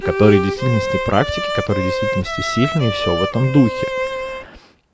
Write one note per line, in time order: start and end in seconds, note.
0.01 0.56 G4
0.57 1.12 C5
1.12 1.68 D5
1.68 2.23 C5
2.24 2.79 E5
2.79 3.32 D5
3.32 4.43 C5